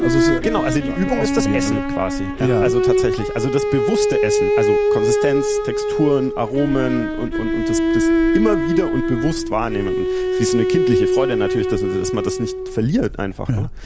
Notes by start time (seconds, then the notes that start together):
0.00 E4
0.42 D#4
0.79 C#4
2.38 F#4
3.17 G#4
6.55 D#4
7.31 E4
9.67 F#4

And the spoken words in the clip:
Also es, genau, also die Übung ist das Essen quasi. Ja. Also tatsächlich, also das bewusste Essen, also Konsistenz, Texturen, Aromen und und und das das immer wieder und bewusst wahrnehmen. Und wie so eine kindliche Freude natürlich, dass, dass man das nicht verliert einfach. Ja. Ne?